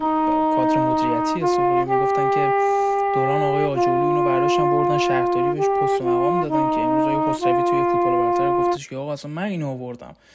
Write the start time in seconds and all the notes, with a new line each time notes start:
0.00 D#4
1.38 F4
1.85 G4
3.71 F4
5.55 G4
5.99 F4
6.46 D#4
7.38 F4